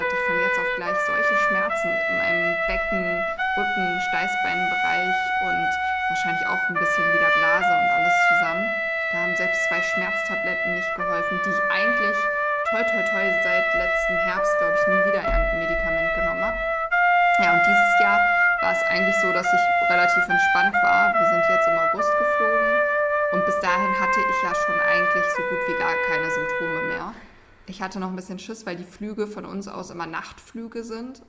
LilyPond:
\new Staff \with { instrumentName = "trumpet" } { \time 4/4 \tempo 4 = 71 b'4 d''4 e''2 | fis''1 | d''4 f''4 e''2~ | e''4 d''2 e''4~ |
e''4 d''4 e''2 | f''2 e''4 f''4 | g''8 f''8 e''4 d''2 | c''4 d''4 b'2 | }